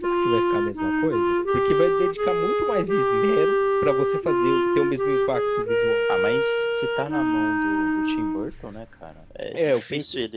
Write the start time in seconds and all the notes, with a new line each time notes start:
0.00 F4
0.74 D#4
1.09 F4
1.44 G4
2.15 G#4
2.86 G4
4.23 F4
4.95 G4
5.30 G#4
5.66 A#4
7.07 D#4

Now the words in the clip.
será que vai ficar a mesma coisa? Porque vai dedicar muito mais esmero para você fazer ter o mesmo impacto visual. Ah, mas se tá na mão do, do Tim Burton, né, cara? É, é difícil, penso...